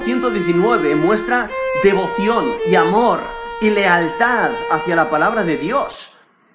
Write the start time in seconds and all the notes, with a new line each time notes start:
0.00 F4
1.48 C5
1.87 A#4
2.58 A4
2.95 A#4